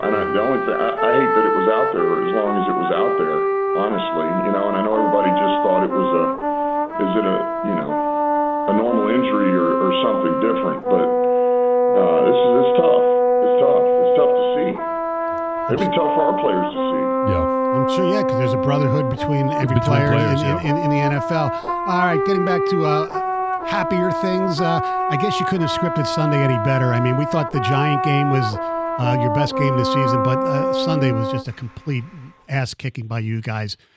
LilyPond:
\new Staff \with { instrumentName = "trombone" } { \time 4/4 \tempo 4 = 61 g'4 a'4 g'8 fis'8 g'4 | e'4 d'4 c'8 d'8 e'4 | d'4 c'2 b4~ | b2. e'4 |
d'4 c'2~ c'8 d'8 | e'4 d'8 e'8 f'8 g'4 fis'8 | e'4 fis'4 e'2 | fis'4 e'8 d'8 c'2 | }